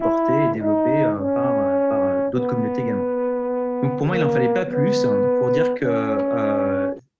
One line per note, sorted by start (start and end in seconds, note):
0.00 0.58 E4
0.59 1.17 D#4
1.17 2.33 C#4
2.33 4.08 B3
4.09 4.65 A#3
4.65 5.79 B3
5.79 6.96 C#4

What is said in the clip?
portés et développés par, d'autres communautés également. Donc pour moi, il n'en fallait pas plus pour dire que